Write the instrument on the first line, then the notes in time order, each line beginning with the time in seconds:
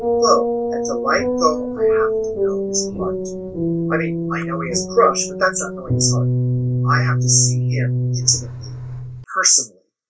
tuba
0.00 A#3
1.18 B3
1.76 A3
2.35 G3
2.97 F#3
3.54 E3
4.69 F#3
5.88 B2